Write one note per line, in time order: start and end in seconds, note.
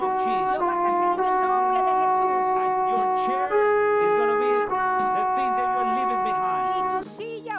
0.00 0.59 F#4
0.59 1.17 F4
1.17 3.50 F#4
3.50 4.67 G#4
4.70 7.03 F#4